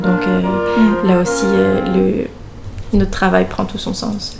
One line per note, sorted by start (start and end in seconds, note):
0.00 0.41 A#2
0.00 0.41 D4
0.00 0.41 F4
0.00 0.41 A#4
0.41 0.82 A#3
0.41 1.23 F4
0.41 1.03 A#4
0.41 0.83 D5
0.84 1.23 F3
0.84 1.21 C5
1.03 1.24 A4
1.21 1.62 A#3
1.21 1.64 C#4
1.21 2.05 F4
1.21 1.62 A#4
1.62 2.03 F3
1.62 2.09 C4
1.62 2.03 G#4